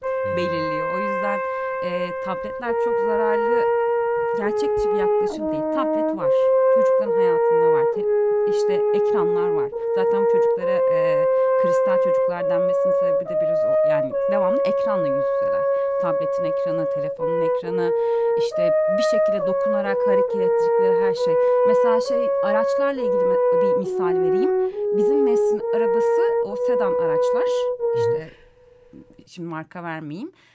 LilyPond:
\new Staff \with { instrumentName = "horn" } { \time 4/4 \tempo 4 = 68 c''2. ais'4~ | ais'4 gis'4 dis'4 c''4 | ais'4 gis'2 ais'4 | c''2 cis''4 dis''4 |
cis''2.~ cis''8 b'8 | ais'4 dis''4 cis''8 b'8 ais'4 | b'4 cis''4 b'4 fis'4 | gis'4 ais'4 b'4. ais'8 | }